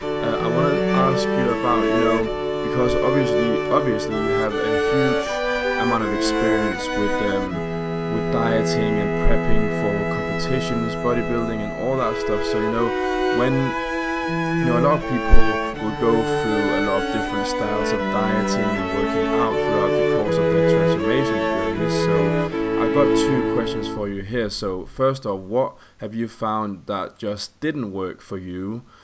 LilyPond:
<<
  \new Staff \with { instrumentName = "violin" } { \time 4/4 \tempo 4 = 80 d''2 cis''4 d''4~ | d''4. e''8 fis''4 g''4 | fis''2 e''2~ | e''1~ |
e''4 fis''4 gis''2 | g''4 fis''2. | e''2 d''4 b'4 | cis''4 b'4 a'2 | }
  \new Staff \with { instrumentName = "violin" } { \time 4/4 a'1~ | a'2 d''4. g'8 | c''4 b'4 gis'2~ | gis'1 |
b'1 | cis''4 a'2 b'4~ | b'4 a'2 gis'4 | a'4 gis'4 e'2 | }
  \new Staff \with { instrumentName = "viola" } { \time 4/4 fis'2 e'4 fis'4~ | fis'4. g'8 a'4 b'4 | e'4 dis'4 b2~ | b1 |
gis'4 fis'4 e'2~ | e'4 d'2.~ | d'4 cis'4 fis'4 e'4~ | e'4. d'8 cis'2 | }
  \new Staff \with { instrumentName = "cello" } { \time 4/4 d8 e8 fis8 g8 a4 d4~ | d2 d'8 cis'8 b4 | a4 b4 e2~ | e1 |
e'4 dis'4 e'4 e4 | a4 d4 d'8 cis'8 b8 a8 | g4 a4 d4 e4 | a4 e4 a,2 | }
>>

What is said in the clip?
uh, I want to ask you about you know because obviously obviously you have a huge amount of experience with um, with dieting and prepping for competitions, bodybuilding, and all that stuff. So you know when you know, a lot of people will go through a lot of different styles of dieting and working out throughout the course of their transformation journeys. So, I got two questions for you here. So, first off, what have you found that just didn't work for you,